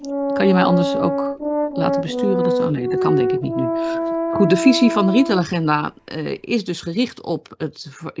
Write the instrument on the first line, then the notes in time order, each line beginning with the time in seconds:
horn
0.00 C#4
1.39 D4
1.70 C#4
2.06 B3
2.76 F#4
3.42 E4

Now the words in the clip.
Kan je mij anders ook laten besturen? Dat, oh nee, dat kan denk ik niet nu. Goed, de visie van de retailagenda eh, is dus gericht op het,